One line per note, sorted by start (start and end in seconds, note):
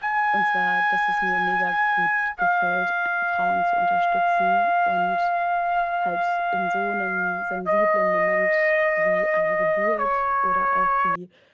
0.00 2.35 G#5
2.37 7.65 F5
7.65 9.98 D#5
9.98 11.16 C#5